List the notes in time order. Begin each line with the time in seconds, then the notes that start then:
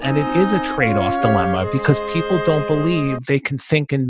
0.00 C4 D#4 D#5 G#5
0.78 C#4 F4 C#5 F5
1.19 G4
1.58 G#3 G#4 C5 D#5